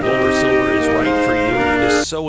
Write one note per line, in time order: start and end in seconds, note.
0.00 0.76 C4
0.00 1.54 D#4
0.00 1.02 G4
0.00 1.03 D#5
0.77 1.01 A#3
1.01 1.52 G#3
1.01 1.53 C5
1.01 2.04 F5
1.53 2.04 A#3
1.53 2.04 D4
1.53 1.79 A#4
1.79 2.04 G#4